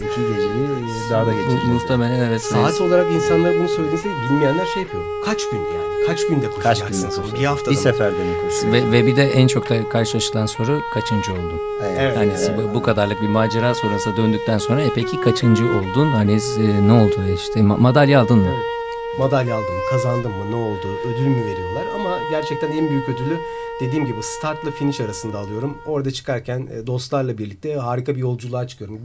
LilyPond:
\new Staff \with { instrumentName = "violin" } { \time 4/4 \tempo 4 = 74 gis'4 ais'2 gis'4~ | gis'4 ais'4 gis'2~ | gis'8 g'8 gis'2.~ | gis'4 ais'4 gis'2 |
ais'2 gis'8 fis'8 f'8 ais'8 | gis'2 ais'2 | c''4 ais'2.~ | ais'1 | }